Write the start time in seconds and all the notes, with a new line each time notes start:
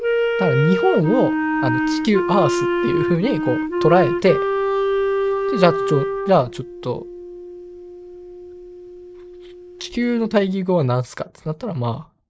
0.00 A#4
1.01 D#4
2.11 F4
3.18 D#4
3.68 F4
4.24 G4
6.33 F4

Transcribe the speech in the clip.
だから日本を、あの、地球、アースっていう風に、こう、捉えて、で、じゃあ、ちょ、じゃあ、ちょっと、地球の対義語は何すかってなったら、まあ、